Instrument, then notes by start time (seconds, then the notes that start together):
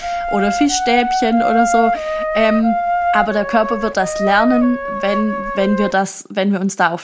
flute
0.00 F5
0.67 F#5
1.30 F5
1.95 D#5
2.61 F5
3.28 C#5
3.97 D#5
4.61 C#5
5.58 C5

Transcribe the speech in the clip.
oder Fischstäbchen oder so. Ähm, aber der Körper wird das lernen, wenn, wenn wir das, wenn wir uns da auf